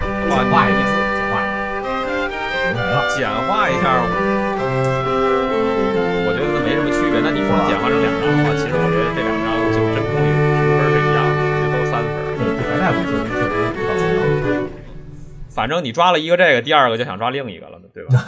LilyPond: <<
  \new Staff \with { instrumentName = "oboe" } { \time 4/4 \tempo 4 = 131 d''1 | dis''8 f''8 g''4 f''4 e''4 | d''2 e''2~ | e''4 f''4 d''8 cis''8 d''8 e''8~ |
e''2 fis''4 d''4 | cis''4. d''2~ d''8~ | d''2. e''4~ | e''4 d''4 cis''4 b'4 | }
  \new Staff \with { instrumentName = "violin" } { \time 4/4 b'1 | c''4 ais'8 c''8 d''4 c''4~ | c''4 b'4 c''4 g'4 | a'2 f'8 e'8 f'4 |
ais'4 a'2 gis'4 | a'1~ | a'1~ | a'8 gis'8 fis'8 gis'8 a'4. gis'16 fis'16 | }
  \new Staff \with { instrumentName = "cello" } { \time 4/4 g'1~ | g'1 | a'4 g'2 c'4~ | c'2 d'2~ |
d'4 cis'4 d'8 cis'8 b8 e'8~ | e'2 fis'2~ | fis'2. cis'8 d'8 | e'8 cis'8 d'8 e'8 fis'4. d'8 | }
  \new Staff \with { instrumentName = "double bass" } { \time 4/4 g1 | c'8 d'8 dis'4 b4 c'4 | f4 g4 c4 c'8 b8 | a8 g8 f4 ais4. a8 |
g4 a4 d4 e4 | a4 a,4 d2~ | d2. a8 b8 | cis'8 a8 b4 fis8 e8 d8 b,8 | }
>>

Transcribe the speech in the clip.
简化一下你你说，简化一下，就比如没了，简化一下，嗯我觉得那没什么区别。那你光简化成两张的话，其实我觉得这两张就真空里评分是一样的，我觉得都三分。对，就白带补确实确实不到三点五。反正你抓了一个这个，第二个就想抓另一个了，对吧？